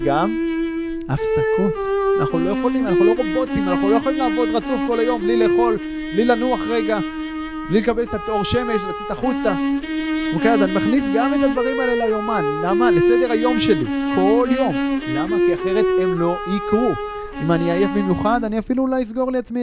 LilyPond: \new Staff \with { instrumentName = "viola" } { \time 4/4 \tempo 4 = 104 e'2 a'4 g'4 | c'4 f'8 dis'8 cis'4 dis'4 | cis'8 dis'8 f'4 dis'2~ | dis'2 gis'2 |
cis'4 dis'4 cis'8 dis'8 cis'4 | ais'4 gis'4 f'4 dis'4 | cis'4 c'8 cis'8 dis'8 f'8 fis'4 | gis'2 cis'2 | }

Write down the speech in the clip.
גם הפסקות. אנחנו לא יכולים, אנחנו לא רובוטים, אנחנו לא יכולים לעבוד רצוף כל היום בלי לאכול, בלי לנוח רגע, בלי לקבל קצת אור שמש, לצאת החוצה. אוקיי, אז אני מכניס גם את הדברים האלה ליומן. למה? לסדר היום שלי, כל יום. למה? כי אחרת הם לא יקרו. אם אני עייף במיוחד, אני אפילו אולי אסגור לעצמי